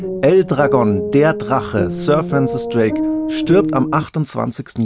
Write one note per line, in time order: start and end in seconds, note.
0.00 0.56 F#3
0.56 1.72 G#3
1.76 2.30 F3
2.30 2.88 A#3
2.88 3.46 D#4
3.47 4.03 D#3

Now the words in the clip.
El Dragon, der Drache, Sir Francis Drake, stirbt am 28.